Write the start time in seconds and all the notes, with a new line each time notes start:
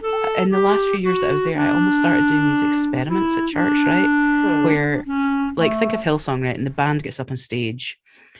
0.00 A4
0.49 G4
1.02 F#4
1.53 D4
3.06 E4
3.52 D4
5.04 C#4
5.55 A3